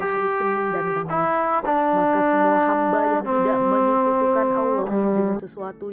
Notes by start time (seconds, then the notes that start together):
0.00 G4
1.09 E4
1.65 D4
3.24 C4
4.87 G3